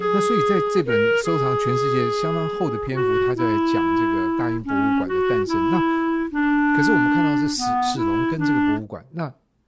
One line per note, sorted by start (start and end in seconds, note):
0.00 0.84 G#4
0.86 1.23 A#4
1.23 2.90 G#4
2.93 3.34 F#4
3.34 4.60 E4
4.64 5.06 C#4
5.06 5.46 F#4
5.46 6.30 E4
6.31 7.56 D4
7.56 7.95 B3
7.95 8.36 E4
8.36 8.78 D4